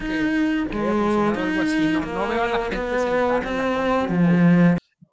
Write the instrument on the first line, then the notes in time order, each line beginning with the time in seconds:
cello
0.00 D#4
0.72 G#3
1.35 D#4
2.03 A#3
2.74 B3
3.44 C4
4.08 F3